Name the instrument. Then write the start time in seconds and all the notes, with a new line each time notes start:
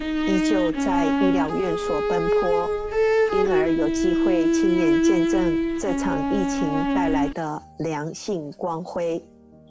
viola
0.00 D#4
0.74 C#4
1.48 G#4
2.92 A4
3.28 G#4
3.47 F#4
3.64 E4
5.84 C#4